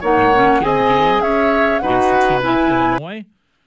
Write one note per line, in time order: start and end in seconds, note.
0.00 0.62 A#3
0.00 0.32 D#4
0.00 0.60 C#5
0.00 0.62 F#5
0.34 0.61 C#4
0.61 1.21 C4
0.61 1.81 G#4
0.61 1.22 D#5
0.61 1.21 G#5
1.21 1.81 C#4
1.21 1.81 C#5
1.21 1.78 E5
1.78 2.42 D#4
1.78 2.42 F#4
1.78 2.98 B4
1.78 2.38 F#5
2.42 2.98 E4
2.42 2.98 G#5